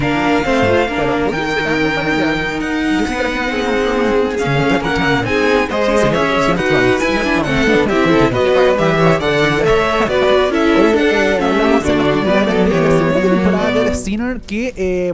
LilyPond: <<
  \new Staff \with { instrumentName = "violin" } { \time 4/4 \tempo 4 = 137 f''2. g''4~ | g''2 fis''2~ | fis''2 f''4 fis''4 | gis''4 dis''4 e''4 fis''4 |
gis''4 fis''4 e''4 dis''4 | e''4 fis''4 e''4 d''4 | e''4 fis''4 e''4 d''4~ | d''4 cis''2 d''4 | }
  \new Staff \with { instrumentName = "violin" } { \time 4/4 ais'4 c''4 ais'2~ | ais'2. b'4 | gis'2. ais'4 | gis'4 c''4 cis''4 b'4~ |
b'4 a'4 g'8 a'8 b'4~ | b'8 cis''8 d''4 cis''4 b'4 | a'2~ a'8 g'8 fis'4 | b'8 a'8 g'4 fis'2 | }
  \new Staff \with { instrumentName = "viola" } { \time 4/4 d'4 c'8 f'8 d'4 dis'4~ | dis'1~ | dis'2 cis'2 | dis'4 gis'2 fis'4 |
e'8 d'8 c'8 d'8 e'4 fis'4 | g'4 a'2 fis'4 | e'4 d'4 cis'4 d'4 | b2~ b8 ais8 b4 | }
  \new Staff \with { instrumentName = "cello" } { \time 4/4 ais4 a4 ais4 dis4~ | dis2 dis'4 b4 | c'2 cis'4 ais4 | c'4 gis4 cis'4 dis'4 |
e'4 a8 b8 c'4 b4 | e4 d4 a4 b4 | cis'4 d'4 a4 d4 | g8 fis8 e4 fis4 b,4 | }
>>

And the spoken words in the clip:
Iquique. Sí. Claro, podría ser, ¿ah? no es mala idea. Yo sé que la gente que Game of Thrones nos escucha, así No que está escuchando. vengan para Chile. Señor, porque- señor Thrones. Señor Thrones. Cuéntenos. Le pagamos en paltas. Venga. Oye, eh, hablamos en los titulares de la segunda temporada de The Sinner, que, eh,